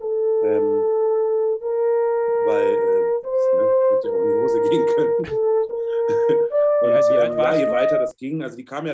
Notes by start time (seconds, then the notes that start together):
0.00 A4
1.61 A#4
3.23 C5
4.03 A#4
5.27 A4
5.69 A#4
6.50 D5
7.29 D#5